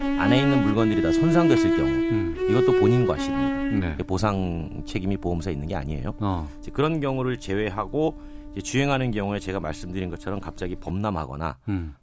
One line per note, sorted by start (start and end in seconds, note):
0.00 0.76 C#4
0.78 2.33 E4
2.36 3.13 F#4
3.15 3.90 C#4
3.90 10.90 D4